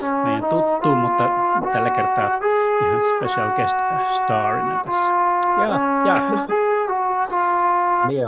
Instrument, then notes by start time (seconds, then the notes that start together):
trombone
0.00 C#4
0.40 D#4
0.81 F4
1.63 F#4
2.41 G#4
3.23 F#4
4.86 F4
5.68 C#4
6.49 G#4
6.88 F#4
7.29 F4